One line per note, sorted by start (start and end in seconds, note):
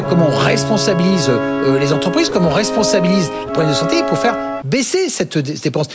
0.00 1.12 C#3
0.00 2.31 E4
0.00 4.62 G#4
0.00 2.31 C#5
1.12 2.28 C#4
2.31 3.47 C4
2.31 3.48 D#4
2.31 3.46 D#5
3.46 4.62 C#4
3.46 4.61 E5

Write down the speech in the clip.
Comment on responsabilise euh, les entreprises Comment on responsabilise les problèmes de santé pour faire baisser cette dépense.